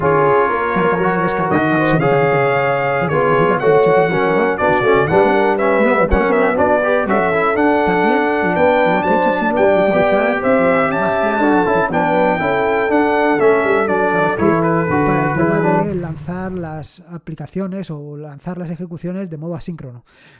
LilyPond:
<<
  \new Staff \with { instrumentName = "trumpet" } { \time 4/4 \tempo 4 = 121 cis''2. dis''4 | f''2~ f''16 cis''4 fis''8.~ | fis''4~ fis''16 d''4 fis''4 e''8.~ | e''16 fis''8 e''8 d''4 e''4 fis''8.~ |
fis''4~ fis''16 g''4 a''4 g''8.~ | g''4 e''4 a''2 | g''2 fis''4 e''4 | d''4 cis''8 b'2~ b'8 | }
  \new Staff \with { instrumentName = "horn" } { \time 4/4 gis'4 ais'2~ ais'8 c''8 | cis''2~ cis''16 gis'4 cis''8.~ | cis''16 ais'4 fis'4 b'8 ais'8 b'8.~ | b'16 ais'4 fis'8 b'8 a'4.~ a'16~ |
a'4~ a'16 b'4 c''8. d''4~ | d''4 c''4 e''4 a'4 | b'4 a'2.~ | a'2. gis'4 | }
  \new Staff \with { instrumentName = "trombone" } { \time 4/4 f'2 fis'2 | gis'2~ gis'16 f'4 fis'8.~ | fis'16 cis'4 d'8 cis'8 d'4 cis'8 b16~ | b16 cis'4 d'8 g'8 fis'8 e'8 d'8.~ |
d'1 | g'2. fis'8 e'8 | d'4 e'4 d'4 cis'4 | d'4 e'4 fis'4 e'8 d'8 | }
  \new Staff \with { instrumentName = "tuba" } { \time 4/4 cis'4 ais4 fis4 dis4 | cis2~ cis16 b4 a8.~ | a16 fis4 b8 a8 g4.~ g16~ | g16 fis4 b4 cis'4 d'8.~ |
d'4~ d'16 b4 fis4 g8. | b4 c'4 cis'4 d'8 cis'8 | b4 cis'4 d'4 a8 g8 | fis4 e4 d4 e4 | }
>>